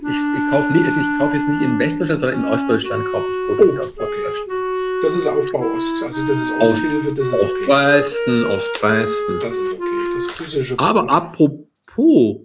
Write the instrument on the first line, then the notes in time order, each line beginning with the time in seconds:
clarinet
0.00 D4
2.28 C#4
2.81 F#4
3.96 G#4
4.46 F#4
5.57 E4
6.09 D#4
7.16 F#4
7.72 G#4
8.11 A#4
8.79 G#4
9.46 F#4
9.77 F4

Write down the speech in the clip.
Ich, ich kaufe nicht, also ich kaufe jetzt nicht in Westdeutschland, sondern in Ostdeutschland kaufe ich Produkte Oh, aus okay. Ostdeutschland. Das ist Aufbau Ost. Also das ist Osthilfe, das ist okay. Ostwesten, Ostwesten. Das ist okay. Das russische Aber Brot. apropos,